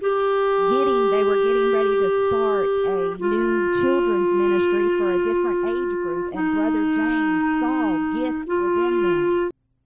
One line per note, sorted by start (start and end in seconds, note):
0.00 3.16 G4
3.19 6.33 F4
6.33 8.44 D#4
8.46 9.51 F4